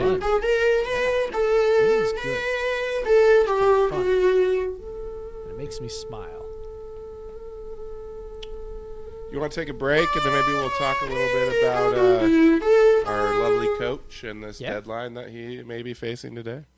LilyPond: \new Staff \with { instrumentName = "viola" } { \time 4/4 \tempo 4 = 138 fis'8 gis'8 ais'4 b'4 a'4~ | a'4 b'2 a'4 | g'4 fis'2 a'4~ | a'1~ |
a'1~ | a'2. d''4~ | d''8 cis''4 b'4 ais'8 gis'8 fis'8 | e'4 a'4 gis'2 | }